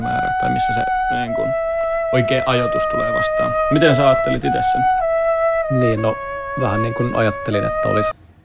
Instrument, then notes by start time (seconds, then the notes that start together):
flute
0.00 F#5
1.26 E5
2.48 D#5
3.73 E5
4.42 F#5
5.00 E5
5.62 D#5
5.95 C#5
7.51 D#5